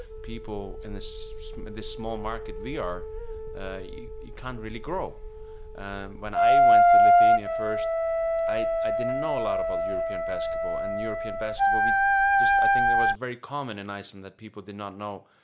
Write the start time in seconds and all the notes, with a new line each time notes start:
0.00 A4
6.33 F5
7.37 E5
11.57 G5